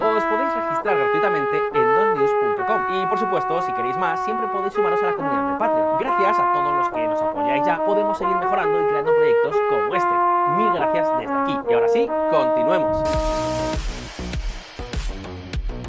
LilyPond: \new Staff \with { instrumentName = "trombone" } { \time 4/4 \tempo 4 = 139 e'2 gis'2 | a'4 gis'4 fis'2~ | fis'2. gis'4 | cis'4 dis'4 f'2 |
dis'4 d'4 dis'4 f'8 fis'8 | gis'4 ais'4 gis'4 f'4~ | f'4 dis'4 cis'4 ais4 | dis'1 | }